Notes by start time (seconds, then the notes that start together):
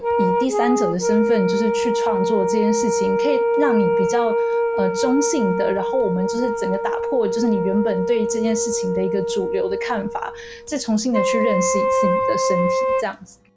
0.00 A#4
0.46 G#4
0.98 A#4
11.12 C5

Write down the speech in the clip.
以第三者的身份，就是去创作这件事情，可以让你比较。呃，中性的，然后我们就是整个打破，就是你原本对这件事情的一个主流的看法，再重新的去认识一次你的身体，这样子。